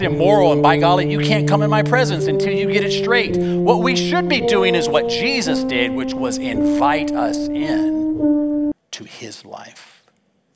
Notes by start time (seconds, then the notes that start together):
0.02 D3
2.17 G3
3.28 F3
4.39 A#3
5.44 C4
6.55 D4
7.61 D#4
8.19 D4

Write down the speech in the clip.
immoral, and by golly, you can't come in my presence until you get it straight. What we should be doing is what Jesus did, which was invite us in to his life,